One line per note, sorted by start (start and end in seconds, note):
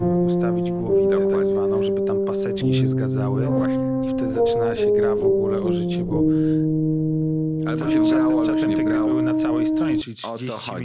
0.00 0.85 F3
0.87 2.60 G3
2.60 3.47 C3
3.47 4.34 C4
4.36 4.75 A#3
4.75 5.19 G#3
5.20 5.62 G3
5.62 6.06 F3
6.10 7.83 D#3
7.83 10.00 D#4